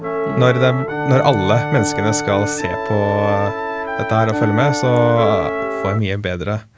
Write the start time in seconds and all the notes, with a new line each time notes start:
0.00 A3 C#4 A4 E5
0.87 D3 D4 F#5
1.75 D4
2.57 C#4 E4 A5
2.99 D4
3.44 E4
3.86 G5
4.30 D4 F#5
5.13 A3 C#4 E5
5.58 G4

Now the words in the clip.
Når, det, når alle menneskene skal se på eh, dette her og følge med, så får jeg mye bedre